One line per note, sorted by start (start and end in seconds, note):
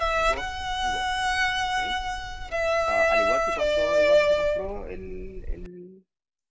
0.00 0.36 E5
0.36 2.50 F#5
2.50 3.57 E5
3.58 4.65 D5